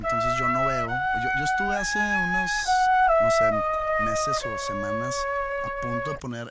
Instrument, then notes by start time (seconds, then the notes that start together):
flute
0.02 E5
0.88 F#5
1.75 G#5
2.65 F#5
3.08 E5
3.51 D#5
4.41 C#5